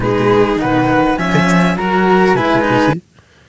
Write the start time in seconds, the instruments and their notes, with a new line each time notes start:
0.00 cello G#3 D#4, violin G#4, flute B4
0.56 cello D#3, violin B4, flute F#5
1.16 cello F3 C#4, violin E5, flute G#5
1.75 cello F#3 F#4, violin A#4, flute A#5
2.34 cello G#3 E4, violin B4, flute G#5
2.61 cello D#4